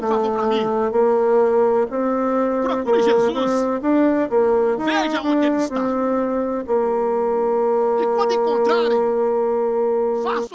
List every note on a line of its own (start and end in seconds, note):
0.00 0.91 A3
0.91 1.87 A#3
1.90 2.85 C4
2.85 3.32 A#3
3.33 3.81 C4
3.81 4.29 D4
4.29 4.77 A#3
4.77 5.22 D#4
5.22 5.69 D4
5.69 6.64 C4
6.66 10.47 A#3